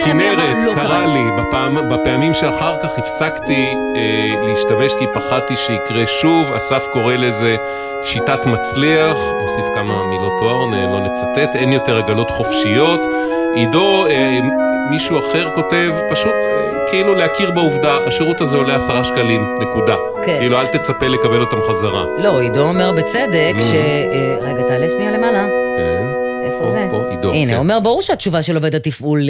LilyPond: <<
  \new Staff \with { instrumentName = "trumpet" } { \time 4/4 \tempo 4 = 70 dis''4 f''4 fis''2 | gis''2 f''2~ | f''4. fis''4 gis''4 ais''8~ | ais''8 gis''2 fis''4 gis''8~ |
gis''4 fis''8 e''4 dis''4 e''8~ | e''8 fis''4 dis''2 e''8~ | e''8 cis''4 b'4 e''4.~ | e''8 dis''2.~ dis''8 | }
  \new Staff \with { instrumentName = "horn" } { \time 4/4 ais'1 | gis'4 c''4 cis''2~ | cis''2~ cis''8 b'4 ais'8~ | ais'8 dis''4 cis''4. b'4 |
cis''8 dis''4 gis'8 ais'8 c''4 cis''8~ | cis''8 ais'4 b'2~ b'8~ | b'8 a'4 fis'4 b'8 gis'8 fis'8~ | fis'1 | }
  \new Staff \with { instrumentName = "trombone" } { \time 4/4 fis'4 f'4 dis'2~ | dis'4 gis'2.~ | gis'4. fis'4. f'8 fis'8~ | fis'4. e'4 fis'4 e'8~ |
e'8 dis'4 e'8 fis'8 gis'4.~ | gis'8 ais'4 fis'2 e'8~ | e'4. dis'4 e'4 cis'8 | ais8 b2.~ b8 | }
  \new Staff \with { instrumentName = "tuba" } { \time 4/4 dis'4 d'4 dis'4 cis'4 | c'4 gis4 cis'2~ | cis'4. ais4 gis4 fis8~ | fis8 b4 cis'4 dis'4 e'8~ |
e'8 c'4 cis'4 gis4 cis'8~ | cis'8 fis4 b4. a8 gis8~ | gis8 a4. b16 a16 gis8 cis'8 ais8 | fis8 b2.~ b8 | }
>>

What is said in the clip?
כנרת, לא קרה. לי, בפעמים שאחר כך הפסקתי אה, להשתמש כי פחדתי שיקרה שוב, אסף קורא לזה שיטת מצליח, מוסיף כמה מילות תואר, נ- נצטט, אין יותר עגלות חופשיות. עידו, אה, מישהו אחר כותב, פשוט אה, כאילו להכיר בעובדה, השירות הזה עולה עשרה שקלים, נקודה. כן. כאילו אל תצפה לקבל אותם חזרה. לא, עידו אומר בצדק Mhm. ש... אה, רגע, תעלה שנייה למעלה. כן. איפה פה, זה? פה, עידו, הנה, כן. אומר, ברור שהתשובה של עובד התפעול...